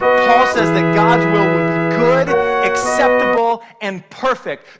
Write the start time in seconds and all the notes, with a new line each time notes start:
0.00 B3 F#4 B4 D#5
0.54 E3 G#4 E5
2.25 A#3 F#4 C#5 F#5
2.82 B3 B4 D#5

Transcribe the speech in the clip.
Paul says that God's will would be good, acceptable, and perfect.